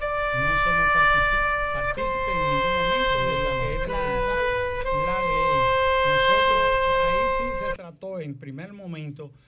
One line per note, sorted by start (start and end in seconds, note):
0.00 1.94 D5
1.96 3.88 C5
3.88 4.84 B4
4.84 7.75 C5